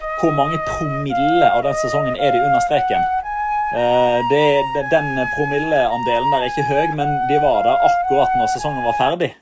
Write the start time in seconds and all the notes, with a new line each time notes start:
0.00 D#5
1.09 F5
1.62 D#5
2.17 F5
2.68 F#5
3.22 G#5
3.76 A#5
4.80 G#5
5.89 A#5
6.40 G#5
6.98 F#5
7.52 F5
8.02 F#5
8.58 G#5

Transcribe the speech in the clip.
Hvor mange promille av den sesongen er de under streken? Eh, det, den promilleandelen der er ikke høy, men de var der akkurat når sesongen var ferdig.